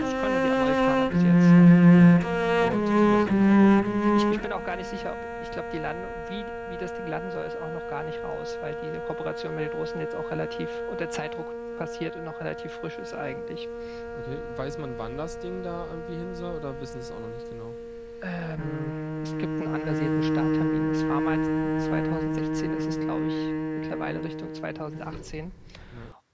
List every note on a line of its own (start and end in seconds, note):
0.00 1.09 C4
1.12 2.21 F3
2.21 2.71 A#3
2.71 3.26 G#3
3.29 3.83 G3
3.83 4.38 G#3
4.40 18.58 A#3
18.58 25.12 D#3